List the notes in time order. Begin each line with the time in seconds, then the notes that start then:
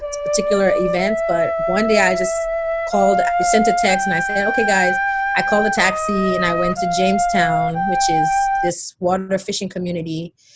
0.00 D5
0.96 E5
2.89 F5
3.86 G5
5.77 D#5
6.75 F5
7.73 G5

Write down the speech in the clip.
particular events but one day i just called i sent a text and i said okay guys i called a taxi and i went to jamestown which is this water fishing community